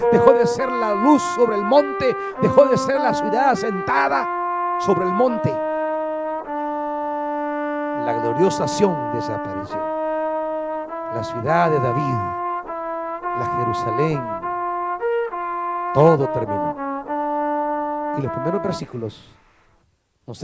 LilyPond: \new Staff \with { instrumentName = "trombone" } { \time 4/4 \tempo 4 = 102 ais4 f'2 g'4 | c'4 d'4 g'4 f'4~ | f'4 dis'2 d'4~ | d'1~ |
d'8 dis'2 e'4 f'8~ | f'4. e'4 f'4. | e'8 f'4 ais'8 f'4. dis'8 | d'8 cis'8 d'2 e'4 | }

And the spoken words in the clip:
dejó de ser la luz sobre el monte, dejó de ser la ciudad asentada sobre el monte. La gloriosa Sión desapareció. La ciudad de David, la Jerusalén, todo terminó. Y los primeros versículos nos